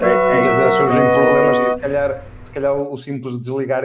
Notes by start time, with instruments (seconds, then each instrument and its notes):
0.00 tuba F#3, trombone F#4, horn B4, trumpet E5
0.45 horn A#4
0.89 tuba B3, horn B4, trumpet D#5